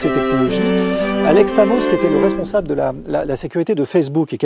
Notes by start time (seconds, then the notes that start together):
0.00 C4 G4 E5
0.45 F#3 A4 D5
0.99 G3 B3 G4
1.46 A3 C4 C5
1.72 D4 F#4
1.97 G3 E4 G4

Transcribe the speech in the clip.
ces technologies. Alex Tamos, qui était le responsable de la, la- la sécurité de Facebook et qui